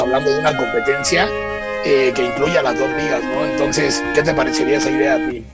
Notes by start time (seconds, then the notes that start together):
0.00 C4 G#4 D#5 G#5
0.53 C#4 F5
0.84 C#5
1.05 G#3 D#5
1.61 C5
2.12 C#4 C#5 F5
2.39 C5
2.65 D#4 G4 A#4 G5
2.90 D4 F4
3.18 C4 D#4 C5 G#5
3.73 D4 F4 A#4
4.25 D#4 G5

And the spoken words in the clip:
hablando de una competencia eh, que incluya las dos ligas, ¿no? Entonces, ¿qué te parecería esa idea a ti?